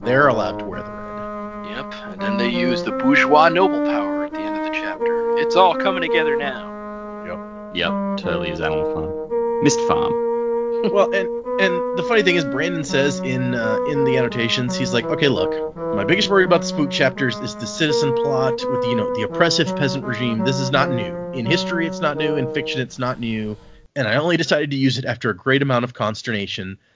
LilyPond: \new Staff \with { instrumentName = "bassoon" } { \time 4/4 \tempo 4 = 84 gis,4 gis2 g8 f8 | c'4 d'4 dis'4 ais4 | c'8 ais8 gis2 g8 f8 | dis4 ais2. |
b4 cis'4 fis4 b8 ais8 | gis8 fis8 e8 dis8 e4 fis4 | gis4 ais4 b4 e8 fis8 | gis8 fis8 f4 fis4 dis4 | }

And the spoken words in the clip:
They're allowed to wear the red." Yep, and then they use the bourgeois noble power at the end of the chapter. It's all coming together now. Yep. Yep, totally is Animal Farm, Mist Farm. well, and and the funny thing is, Brandon says in uh, in the annotations, he's like, okay, look, my biggest worry about the spook chapters is the citizen plot with the you know the oppressive peasant regime. This is not new in history. It's not new in fiction. It's not new. And I only decided to use it after a great amount of consternation